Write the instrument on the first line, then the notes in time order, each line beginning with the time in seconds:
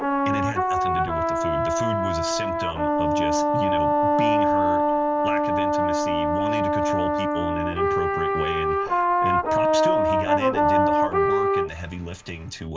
trombone
0.00 C#4
0.55 F#4
1.08 E4
2.76 D4
7.75 G4
8.88 F4
9.45 D#4
10.26 D4
10.39 C4
10.55 D4
11.12 G4